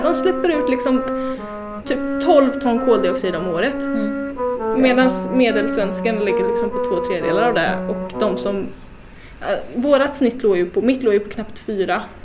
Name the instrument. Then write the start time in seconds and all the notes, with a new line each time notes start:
bassoon
0.00 C4
0.50 B3
0.91 C4
1.36 G#3
1.83 C#4
2.74 C4
3.21 G#3
3.66 C#4
4.35 B3
4.57 A3
4.79 G#3
4.99 F#3
5.47 C#4
5.80 F#3
6.26 A#3
6.70 B3
7.19 E3
7.64 F#3
8.11 B2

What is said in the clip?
De släpper ut liksom typ 12 ton koldioxid om året. Mm. Medan medelsvensken ligger liksom på två tredjedelar av det och de som... Äh, vårat snitt låg ju på, mitt låg ju på knappt fyra